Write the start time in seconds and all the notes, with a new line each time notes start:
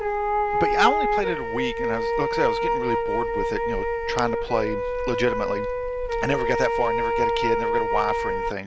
0.00 G#4
1.22 A#4
4.46 B4
6.08 A#4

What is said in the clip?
But I only played it a week, and I was like I said, I was getting really bored with it. You know, trying to play legitimately. I never got that far. I never got a kid, never got a wife or anything,